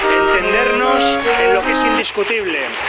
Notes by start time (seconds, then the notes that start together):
0.00 D#4 G4 A#4 D#5
0.39 G#3 G#4 C5
0.79 C#4 C#5 F5
1.23 A#3 A#4 F#5
1.60 C4 D#4 D#5 G#5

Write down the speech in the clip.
Entendernos en lo que es indiscutible,